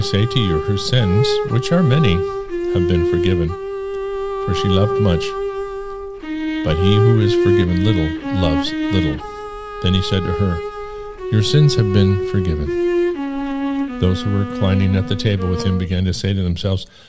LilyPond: \new Staff \with { instrumentName = "viola" } { \time 4/4 \tempo 4 = 121 g'2 gis'4 g'4~ | g'4 f'2 g'4~ | g'1~ | g'8 dis'4 g'4 f'4 dis'8~ |
dis'8 cis'4 dis'4 gis'4.~ | gis'2~ gis'8 fis'4.~ | fis'4. f'4 cis'4. | b2. ais4 | }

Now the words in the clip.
say to you, her sins, which are many, have been forgiven, for she loved much. But he who is forgiven little loves little. Then he said to her, Your sins have been forgiven. Those who were reclining at the table with him began to say to themselves,